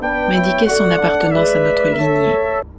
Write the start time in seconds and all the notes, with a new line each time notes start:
0.00 B3 D4 B4 G5
0.33 E4 C#5
0.66 A3 F#4 D5 F#5
0.99 D4
1.31 G#3 B4 E5
1.97 A3 A4 C#5